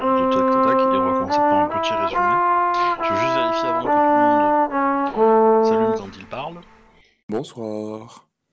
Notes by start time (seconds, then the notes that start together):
0.00 C4
1.27 D4
1.69 E4
2.14 F4
2.99 E4
3.86 D4
4.70 C#4
5.15 A3